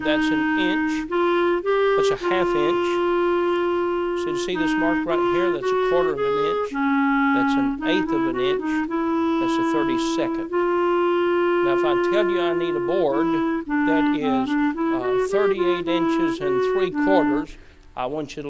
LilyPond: \new Staff \with { instrumentName = "clarinet" } { \time 4/4 \tempo 4 = 110 dis'2 f'4 g'4 | f'1~ | f'16 dis'4 f'4 fis'4 gis'8.~ | gis'16 cis'2 dis'8 e'8 fis'8 dis'16~ |
dis'16 e'2. f'8.~ | f'1 | e'4 d'4 c'8 d'8 e'8 fis'8 | g'8 f'8 e'4 fis'4 d'4 | }